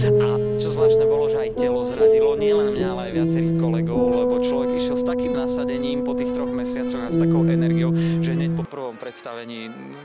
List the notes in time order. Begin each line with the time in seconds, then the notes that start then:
0.00 G#3
0.77 A3
1.56 B3
1.97 A3
2.37 G#3
2.78 F#3
3.12 E3
3.94 B3
7.08 E3